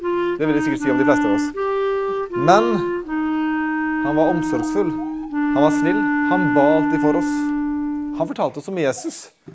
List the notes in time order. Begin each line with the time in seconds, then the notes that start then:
0.00 F4
0.40 D#4
0.77 D4
1.53 G4
2.29 F4
3.04 D#4
5.28 D4